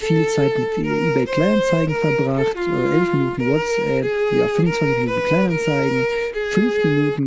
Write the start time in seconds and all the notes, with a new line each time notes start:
0.00 A4
0.83 A#4
1.26 C5
1.87 A#4
2.36 A4
2.55 F4
3.38 A#4
4.02 G#4
4.65 A#4
5.06 B4
5.48 A#4
6.33 G#4